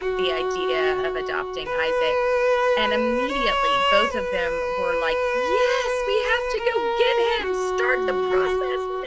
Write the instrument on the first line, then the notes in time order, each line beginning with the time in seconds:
violin
0.01 F#4
1.65 B4
3.29 C#5
4.10 B4
6.58 A#4
7.42 F#4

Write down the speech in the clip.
the idea of adopting Isaac. And immediately, both of them were like, Yes, we have to go get him. Start the mm. process